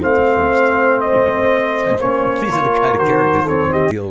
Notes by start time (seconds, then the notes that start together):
0.00 A3 C4 C5 F5
1.00 D#5
1.98 A#3 C#4 C#5
2.49 F4 A#4
2.98 D#3 F#4 C5
3.43 C4 A4 C#5
3.71 G4 D#5